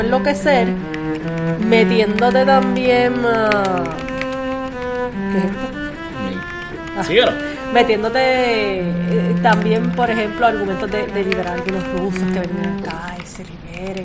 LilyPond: \new Staff \with { instrumentName = "cello" } { \time 4/4 \tempo 4 = 149 g4 fis4 dis4 e4 | fis4 g2 c4~ | c4.~ c16 c'2 b16~ | b8. g4 c'8 d'8 e'8 c'8 f'16~ |
f'8. e'4 d'4 c'4 ais16~ | ais8. c'4 f2~ f16~ | f4 f'8 e'8 d'8 c'8 b8 g8 | a8 b8 c'4 fis4 g4 | }